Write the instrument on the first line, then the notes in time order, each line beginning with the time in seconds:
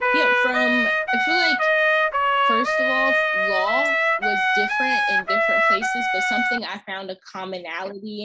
trumpet
0.00 B4
0.53 D#5
1.07 F#5
1.58 D#5
2.12 C#5
2.64 D#5
3.66 E5
4.21 F#5
4.69 G#5
5.27 E5
5.81 F#5